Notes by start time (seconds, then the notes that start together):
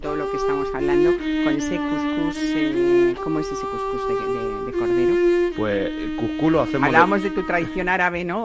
0.04 G4
0.79 F4
1.19 D#4
1.58 D4
2.35 D#4
2.73 F4
3.17 G4
4.73 F4
5.51 D#4